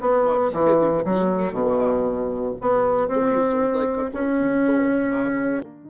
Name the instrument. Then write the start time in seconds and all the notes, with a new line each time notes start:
bassoon
0.00 B3
0.52 E3
1.04 F#3
1.52 B2
2.61 B3
3.08 C4
4.13 C#4